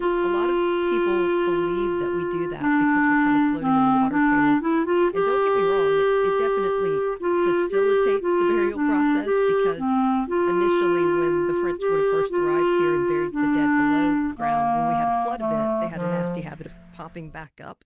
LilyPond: \new Staff \with { instrumentName = "clarinet" } { \time 4/4 \tempo 4 = 117 f'1~ | f'4 d'2 c'4 | d'4 e'8 f'8 g'2~ | g'2 f'4 g'4 |
f'4 d'4 g'4 c'4 | f'2. g'4 | f'2 d'2 | ais2 a4 f4 | }